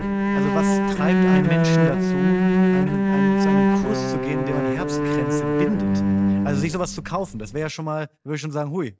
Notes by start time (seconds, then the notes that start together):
0.00 G3
0.97 F#3
1.45 E3
1.91 F#3
2.87 G3
3.82 C3
4.78 D3
5.74 G2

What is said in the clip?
Also, was treibt einen Menschen dazu, einen, einen, zu einem Kurs zu gehen, in dem man Herbstkränze bindet? Also, sich sowas zu kaufen, das wäre ja schon mal, würde ich schon sagen, hui,